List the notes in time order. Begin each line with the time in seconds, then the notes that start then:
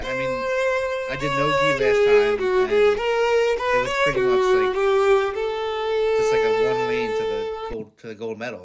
0.02 C5
1.20 C#5
1.78 G#4
2.38 F#4
2.68 G#4
2.97 A#4
3.58 B4
3.85 C#5
4.14 F#4
4.74 G4
5.34 A4